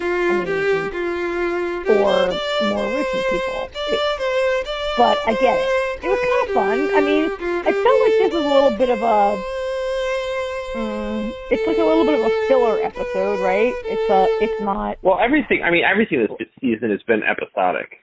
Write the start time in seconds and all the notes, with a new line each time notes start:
0.00 F4
0.45 G4
0.92 F4
1.84 G4
2.05 C5
2.30 D5
2.75 C5
3.74 D5
4.17 C5
4.65 D5
5.28 C5
6.02 B4
6.46 G4
7.40 F4
7.64 G4
7.87 A4
8.31 D5
8.79 C5
11.52 A4
12.94 B4
13.83 A4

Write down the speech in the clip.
I mean, or more recent people. It, but I get it. It was kind of fun. I mean, I felt like this was a little bit of a mm, it's like a little bit of a filler episode, right? It's a, it's not. Well, everything. I mean, everything this season has been episodic.